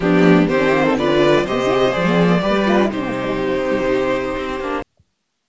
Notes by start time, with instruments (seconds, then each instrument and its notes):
0.00 cello F3, viola B3, violin D4 G4
0.47 cello D#3, viola C4, violin G4 C5
0.84 violin A4
0.96 cello D3, viola F4, violin B4 D5
1.44 cello C3, viola G4, violin C5 D#5
1.91 cello F3, viola G#4, violin D5
2.41 cello G3, viola G4, violin B4
2.65 viola F4
2.90 cello C3, viola D#4, violin G4 C5
4.36 cello C4
4.59 cello A#3, viola D4